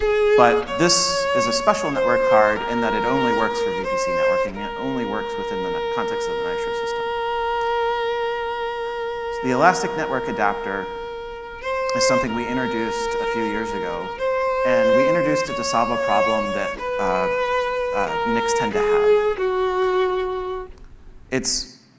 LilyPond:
\new Staff \with { instrumentName = "violin" } { \time 4/4 \tempo 4 = 93 gis'4 cis''2 c''4 | ais'2 c''4 ais'4~ | ais'1~ | ais'1~ |
ais'2 c''4 ais'4~ | ais'2 c''2 | cis''2 b'2 | ais'4 gis'4 fis'2 | }